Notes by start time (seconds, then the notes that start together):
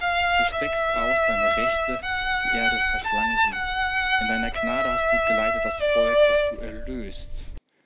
0.00 F5
0.52 E5
2.02 F#5
3.04 A5
3.52 F#5
4.54 E5
5.80 D5